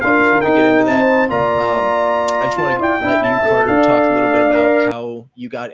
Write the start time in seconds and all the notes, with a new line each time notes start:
0.00 D4 F4 A#4 F5
0.41 D#4 G5
0.86 C4 C5 A5
1.29 A#3 F4 D5 A#5
2.56 F4 C5 A5
2.78 E4 D5 G5
3.01 D4 E4 E5
3.20 C#4 A5
3.43 A3 A4
3.66 D4 D5 F5
4.53 A#4